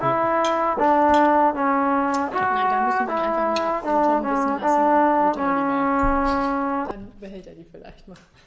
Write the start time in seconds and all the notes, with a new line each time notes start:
0.00 E4
0.79 D4
1.54 C#4
2.32 F#4
3.07 E4
3.83 D4
4.22 C#4
4.62 D4
5.35 C#4